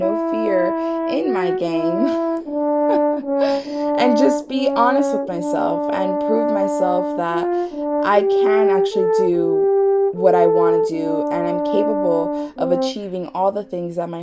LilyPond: \new Staff \with { instrumentName = "horn" } { \time 4/4 \tempo 4 = 148 e'2. fis'4 | e'2 d'2 | cis'4 d'2 cis'4~ | cis'4 d'2.~ |
d'2 f'4 d'4 | g'2 a'4 g'4~ | g'4 a'2 d'4~ | d'2. c'4 | }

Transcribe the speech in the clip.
no fear in my game. and just be honest with myself and prove myself that I can actually do what I want to do and I'm capable of achieving all the things that my